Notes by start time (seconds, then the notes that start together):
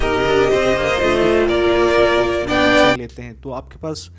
0.00 D#4 G4 A#4 D#5
0.26 D4
0.50 C4 C5
0.76 A#3
1.01 A3 F4
1.47 A#3 A#4 D5
2.46 B3 D4 D5 G5